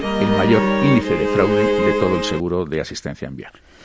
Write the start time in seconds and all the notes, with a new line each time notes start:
0.00 G3 A#3 A#4 D#5
0.52 D#4 C#5
0.99 G#3 G#4 C5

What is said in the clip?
el mayor índice de fraude de todo el seguro de asistencia en viaje